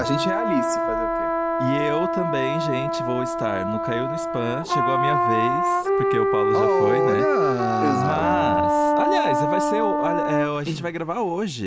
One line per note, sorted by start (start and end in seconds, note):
0.00 4.66 E4
4.69 5.84 F4
5.84 7.58 G4
7.58 8.16 F#4
8.19 10.52 D4